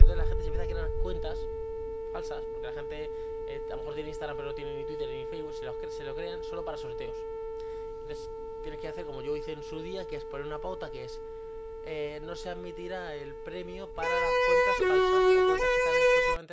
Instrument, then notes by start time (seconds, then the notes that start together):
violin
0.00 A4
14.03 B4
14.80 F#4
15.58 B4